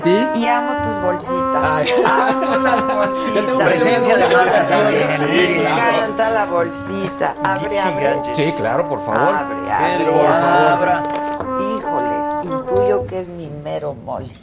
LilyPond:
\new Staff \with { instrumentName = "trombone" } { \time 4/4 \tempo 4 = 147 dis'4 d'2 c'4~ | c'8 b8 c'2.~ | c'4 b2 cis'4~ | cis'1~ |
cis'2 d'2~ | d'2. cis'4 | d'1 | c'4 d'4. c'8 b4 | }